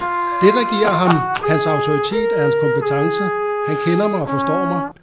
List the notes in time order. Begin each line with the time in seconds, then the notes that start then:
0.00 F4
1.04 F#4
1.41 G#4
2.11 A#4
2.81 G#4
4.25 C#4